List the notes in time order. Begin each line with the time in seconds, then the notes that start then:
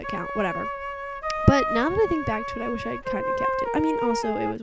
0.02 C#5
1.22 D#5
1.80 C#5
3.04 C5
3.64 A#4
4.22 G#4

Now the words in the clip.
account. Whatever. But now that I think back to it, I wish I'd kind of kept it. I mean, also it was